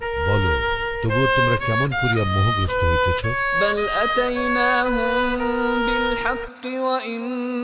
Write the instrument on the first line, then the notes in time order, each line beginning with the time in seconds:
oboe
0.00 A#4
1.08 C5
1.59 C#5
1.91 F5
2.15 D#5
2.68 B4
3.23 C#5
3.75 D#5
4.34 C#5
4.84 B4
5.38 A#4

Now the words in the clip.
বলো তবু তোমরা কেমন করিয়া মোহগ্রস্ত হইতেছ?